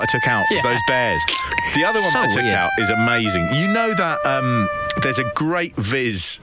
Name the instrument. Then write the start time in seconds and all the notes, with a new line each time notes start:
trumpet
0.00 A5
0.53 A#5
1.31 C6
1.50 A#5
1.72 A5
2.36 G5
2.79 F5
3.24 E5
4.09 D5